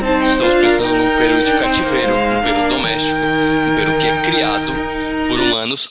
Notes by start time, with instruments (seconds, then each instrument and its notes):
0.00 cello C4, viola D#4, violin C5 A5
0.21 violin G5
0.41 cello D4, viola F4, violin F5
0.64 violin A#4
0.80 cello D#4, viola D#4, violin G5
1.44 cello D4
1.61 cello C4, violin C5
1.82 cello A#3
2.01 cello G#3, violin F5
2.42 cello A#3, viola D4, violin A#4
2.81 cello D#3, viola D#4, violin G5
4.77 cello D#4
5.12 violin A#5
5.36 cello D4, viola F4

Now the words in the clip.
Estamos pensando num peru de cativeiro, um peru doméstico, um peru que é criado por humanos.